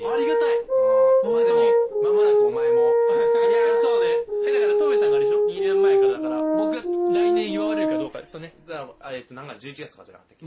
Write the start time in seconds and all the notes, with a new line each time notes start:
0.00 A#4
0.68 C5
1.25 A#4
1.91 G#4
2.52 A#4
4.28 G#4
5.55 G4
6.15 D#4
6.83 F4
7.45 D#4